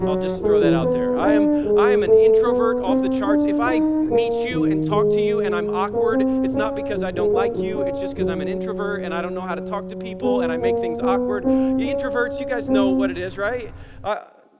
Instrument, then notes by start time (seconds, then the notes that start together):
tuba
0.00 F#3
0.42 G#3
0.61 E3
0.80 B3
1.23 D4
1.63 G#3
2.06 A3
2.45 B3
2.86 C4
3.24 D4
3.65 D#4
4.10 A#3
4.50 D#3
4.90 G#3
5.93 A#3
6.12 C4
6.53 C#4
6.94 F#3
7.16 G#3
7.33 A#3
7.55 F#3
7.75 C#4
8.17 F#3
10.22 B3
10.60 A#3
11.01 B3
11.43 C4
11.84 C#4
12.67 C4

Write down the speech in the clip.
I'll just throw that out there. I am, I am an introvert off the charts. If I meet you and talk to you and I'm awkward, it's not because I don't like you, it's just because I'm an introvert and I don't know how to talk to people and I make things awkward. You introverts, you guys know what it is, right? Uh,